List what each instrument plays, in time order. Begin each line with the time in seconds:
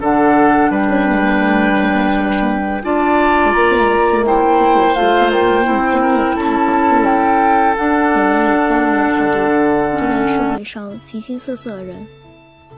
0.00 bassoon D3, clarinet D4, oboe A4, flute F#5
0.70 bassoon G3, oboe B4, flute G5
2.82 bassoon D4, clarinet F4, oboe D5, flute A5
3.51 bassoon A#3, flute A#5
4.25 clarinet E4, oboe C5, flute G5
4.94 bassoon A3, clarinet F4, flute F5
5.30 bassoon A#3, flute G5
5.63 bassoon C4, clarinet E4
6.01 oboe A#4
6.35 bassoon C#4, oboe A4, flute A5
7.05 flute G5
7.76 clarinet D4, bassoon D4, flute F#5
9.16 bassoon D3
9.90 clarinet C#4